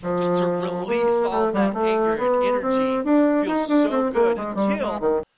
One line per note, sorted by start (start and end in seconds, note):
0.02 0.86 F3
0.86 1.30 A#3
1.30 1.52 A3
1.53 1.73 G3
1.73 2.17 A3
2.17 2.60 B3
2.61 3.04 C4
3.04 3.46 D4
3.46 3.68 D#4
3.68 3.90 D4
3.90 4.11 C4
4.14 4.35 A#3
4.36 4.54 G#3
4.54 4.76 G3
4.80 5.00 G#3
5.00 5.21 D#3